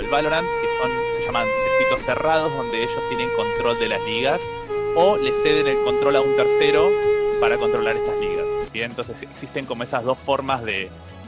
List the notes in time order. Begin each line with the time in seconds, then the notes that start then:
0.02 A#4
1.32 C5
2.01 A#4
4.67 G#4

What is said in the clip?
el Valorant, que son, se llaman circuitos cerrados, donde ellos tienen control de las ligas, o le ceden el control a un tercero para controlar estas ligas. Entonces existen como esas dos formas de,